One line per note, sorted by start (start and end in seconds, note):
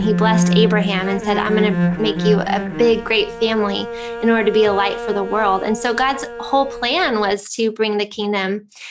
0.01 0.99 F3
1.00 1.22 A#3
1.22 1.46 G#3
1.46 1.70 F#3
1.70 1.95 F3
1.95 2.16 D#3
2.16 2.40 F3
2.45 2.70 G3
2.70 2.92 D#3
2.92 7.31 A#3